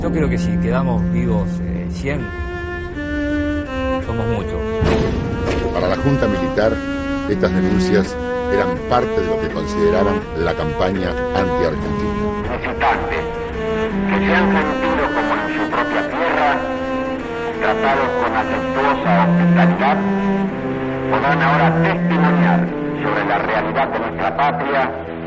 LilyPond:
\new Staff \with { instrumentName = "cello" } { \time 4/4 \tempo 4 = 82 f2. f'4 | d'4 c'8 ais8 a4 ais4 | c'4 cis'4 fis4 b4 | a4 gis4 ais4 b4 |
gis4 ais4. a8 g4 | c'8 d'8 dis'8 d'8 c'4. ais8 | a8 b8 c'4 f4 g4 | c4 e4 f4 d4 | }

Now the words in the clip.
Yo creo que si quedamos vivos eh, 100, somos muchos. Para la Junta Militar, estas denuncias eran parte de lo que consideraban la campaña anti-argentina. Visitantes que se han sentido como en su propia tierra, tratados con afectuosa hospitalidad, podrán ahora testimoniar sobre la realidad de nuestra patria